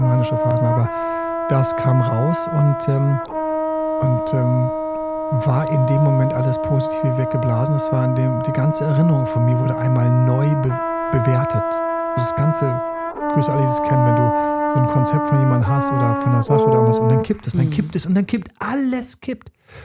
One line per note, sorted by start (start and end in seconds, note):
0.00 0.82 D#4
0.82 3.28 E4
3.30 10.68 D#4
10.68 13.15 E4
13.16 15.63 D4
15.65 16.45 C#4
16.45 17.27 A3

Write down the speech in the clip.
manische Phasen, aber das kam raus und, ähm, und ähm, war in dem Moment alles Positive weggeblasen. Das war in dem, die ganze Erinnerung von mir wurde einmal neu be bewertet. So das ganze, grüße alle, die das kennen, wenn du so ein Konzept von jemandem hast oder von einer Sache oder irgendwas und dann kippt es, dann mhm. kippt es und dann kippt alles kippt.